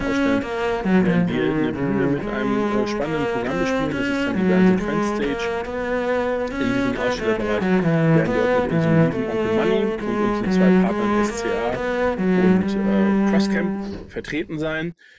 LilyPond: \new Staff \with { instrumentName = "cello" } { \time 4/4 \tempo 4 = 138 cis'4 ais4 fis8 f8 dis4 | cis4 gis2 ais4 | c'4 cis'4 fis4 gis4 | ais4 b2 cis'4 |
b8 a8 gis8 fis8 e4 b4 | e4 a2 gis4 | fis4 gis4 ais4 b4 | fis4 g2. | }